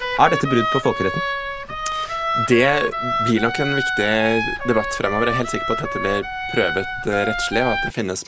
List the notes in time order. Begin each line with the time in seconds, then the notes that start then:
0.00 B4
0.22 C#5
0.44 D#5
0.83 C#5
1.68 D#5
2.08 E5
2.50 C#5
2.91 E5
3.35 F#5
4.18 G#5
4.59 C#5
5.02 D5
5.43 E5
5.83 C#5
6.22 F#5
7.10 F5
7.51 G5